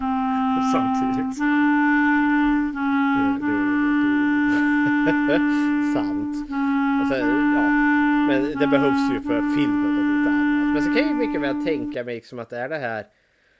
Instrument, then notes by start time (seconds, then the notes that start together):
clarinet
0.00 C4
1.36 D4
2.73 C#4
3.38 D4
6.47 C#4
7.17 D4
8.51 C#4
9.23 D4